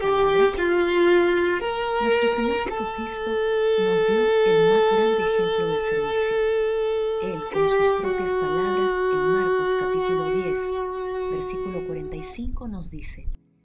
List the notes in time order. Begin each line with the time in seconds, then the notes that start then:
0.00 G4
0.57 F4
1.60 A#4
2.69 A4
7.53 G4
8.04 F#4